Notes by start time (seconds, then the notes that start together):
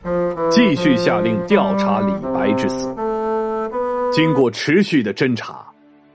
0.04 F3
0.34 E3
0.75 F3
1.48 G3
2.20 C3
2.96 A3
3.70 B3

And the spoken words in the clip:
继续下令调查李白之死。”经过持续的侦查，